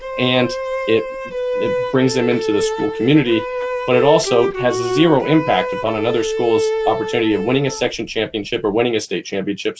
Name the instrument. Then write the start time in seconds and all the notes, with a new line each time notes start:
violin
0.00 C5
1.30 B4
1.94 A4
3.25 B4
3.90 A4
4.25 G4
4.54 F#4
5.20 B4
5.87 A4